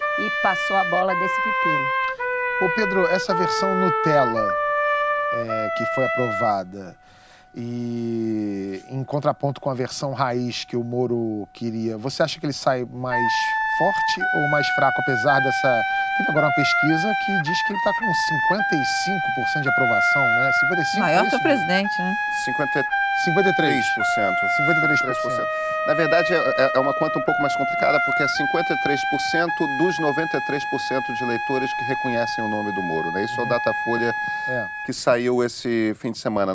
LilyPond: \new Staff \with { instrumentName = "trumpet" } { \time 4/4 \tempo 4 = 55 d''4 c''4 b'4 a'4 | d''4 e''4 fis''2~ | fis''1 | a''4 fis''4 g''4 f''8 g''8 |
a''16 ais''16 a''8 g''4 f''4 g''4 | gis''4 g''4 f''4 dis''4~ | dis''4 f''4 g''4 gis''4~ | gis''1 | }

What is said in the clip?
e passou a bola desse pepino. Ô Pedro, essa versão Nutella é, que foi aprovada, e em contraponto com a versão raiz que o Moro queria, você acha que ele sai mais forte ou mais fraco, apesar dessa. Teve agora uma pesquisa que diz que ele está com 55% de aprovação, né? 55%. Maior que o presidente, né? 53%. 53%. 53%. 53%. Na verdade, é, é, é uma conta um pouco mais complicada, porque é 53% dos 93% de eleitores que reconhecem o nome do Moro. Né? Isso uhum. é o uhum. Datafolha é. que saiu esse fim de semana.